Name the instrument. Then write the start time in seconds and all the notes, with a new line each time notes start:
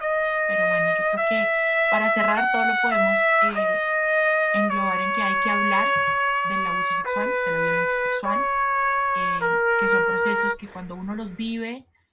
trumpet
0.00 D#5
1.17 E5
2.36 F#5
2.91 E5
3.55 D#5
4.70 C#5
7.05 B4
8.24 C#5
9.41 A#4